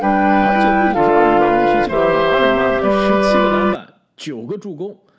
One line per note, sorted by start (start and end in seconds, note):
0.00 0.94 G3
0.00 0.47 D4
0.00 0.94 B4
0.00 0.94 G5
0.51 0.94 E4
0.94 1.88 D3
0.94 1.88 F4
0.94 1.40 A4
0.94 1.87 F5
1.40 1.87 B4
1.88 2.35 E3
1.88 3.29 G4
1.88 2.81 C5
1.88 2.81 E5
2.35 2.82 C3
2.81 3.75 G3
2.81 3.75 B4
2.81 3.75 D5
3.29 3.75 F4